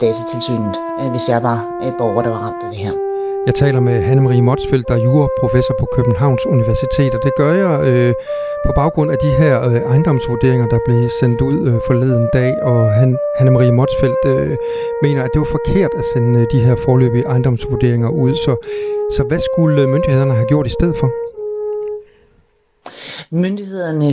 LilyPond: \new Staff \with { instrumentName = "horn" } { \time 4/4 \tempo 4 = 87 e'2 f'2 | g'2. c''4~ | c''8 b'8 c''2. | d''4 c''4 ais'2~ |
ais'4 c''8 d''8 dis''4 d''4 | c''4 ais'2.~ | ais'4. gis'8 ais'4 gis'4 | c''2 ais'4 gis'4 | }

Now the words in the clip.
datatilsynet, øh, hvis jeg var øh, borger, der var ramt af det her. Jeg taler med Hanne-Marie Motsfeldt, der er juraprofessor på Københavns Universitet, og det gør jeg øh, på baggrund af de her øh, ejendomsvurderinger, der blev sendt ud øh, forleden dag, og han, Hanne-Marie Motsfeldt øh, mener, at det var forkert at sende øh, de her forløbige ejendomsvurderinger ud. Så, så hvad skulle øh, myndighederne have gjort i stedet for? Myndighederne